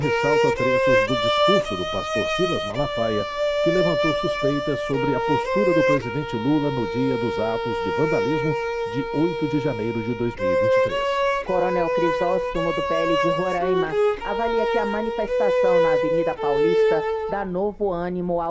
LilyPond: \new Staff \with { instrumentName = "violin" } { \time 4/4 \tempo 4 = 110 ais'4 c''4 d''4 dis''4~ | dis''4 d''2.~ | d''4 ais'4 c''4 ais'4~ | ais'1~ |
ais'2. c''4 | cis''4 b'2 cis''4~ | cis''4 fis'8 gis'8 ais'2 | b'2 a'2 | }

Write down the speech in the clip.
ressalta trechos do discurso do pastor Silas Malafaia, que levantou suspeitas sobre a postura do presidente Lula no dia dos atos de vandalismo de 8 de janeiro de 2023. Coronel Crisóstomo, do PL de Roraima, avalia que a manifestação na Avenida Paulista dá novo ânimo à